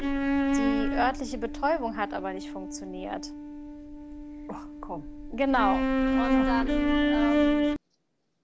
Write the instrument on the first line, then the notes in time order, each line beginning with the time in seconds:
viola
0.00 C#4
1.11 D4
5.55 C4
6.66 D4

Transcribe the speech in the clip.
die örtliche Betäubung hat aber nicht funktioniert. Ach, komm. Genau. Und dann, ähm,